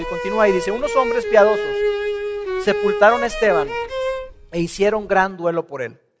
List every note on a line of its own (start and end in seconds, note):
0.00 0.82 B4
0.83 1.23 A#4
1.23 2.45 G#4
2.45 2.65 F#4
2.65 3.06 G#4
3.08 3.28 C#5
3.29 3.47 D#5
3.47 3.67 G#4
3.67 3.87 A#4
3.88 4.29 C5